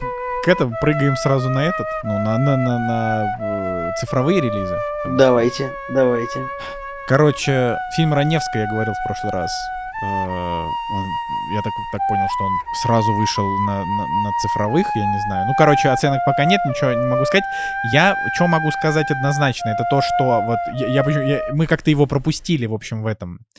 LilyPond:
\new Staff \with { instrumentName = "flute" } { \time 4/4 \tempo 4 = 89 b'4 e''4 dis''4 e''4 | fis''4 e''4 d''2 | cis''2. fis''4~ | fis''2~ fis''8. a''8 ais''8.~ |
ais''4.~ ais''16 g''8 b''8 ais''4 b''16~ | b''16 ais''4. gis''4 g''4 f''16~ | f''8. d''4 g''2~ g''16~ | g''4 f''4.~ f''16 dis''4~ dis''16 | }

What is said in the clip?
к этому прыгаем сразу на этот, ну, на, на, на, на цифровые релизы. Давайте, давайте. Короче, фильм Раневская, я говорил в прошлый раз, он, я так, так понял, что он сразу вышел на, на, на цифровых, я не знаю. Ну, короче, оценок пока нет, ничего не могу сказать. Я, что могу сказать однозначно, это то, что вот я, я, я мы как-то его пропустили, в общем, в этом,